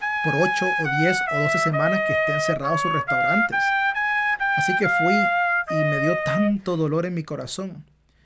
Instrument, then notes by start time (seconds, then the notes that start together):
trumpet
0.00 G#5
0.84 F#5
1.27 E5
1.72 D#5
2.62 C#5
3.07 F5
3.51 G5
3.94 G#5
4.39 G5
4.82 F5
5.67 D#5